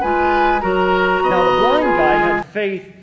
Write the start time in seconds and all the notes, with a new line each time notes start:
0.00 G#3 F4 B4 G#5
0.60 F#3 F#4 A#4 A#5
1.21 B3 D#5
1.80 F4 G#4 G#5
2.11 G#3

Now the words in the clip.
Now, the blind guy had faith